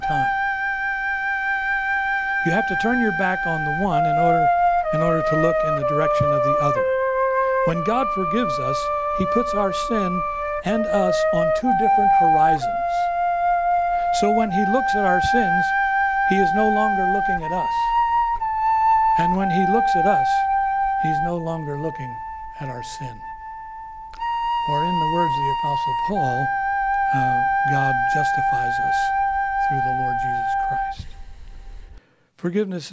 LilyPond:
\new Staff \with { instrumentName = "flute" } { \time 4/4 \tempo 4 = 62 g''1 | f''4 dis''4 d''4 c''4 | d''2. dis''4 | g''4 f''2 g''4~ |
g''2 ais''4 a''4 | g''2 a''2~ | a''4 ais''2 g''4~ | g''1 | }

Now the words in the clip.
time. You have to turn your back on the one in order, in order to look in the direction of the other. When God forgives us, He puts our sin and us on two different horizons. So when He looks at our sins, He is no longer looking at us. And when He looks at us, He's no longer looking at our sin. Or, in the words of the Apostle Paul, uh, God justifies us through the Lord Jesus Christ. Forgiveness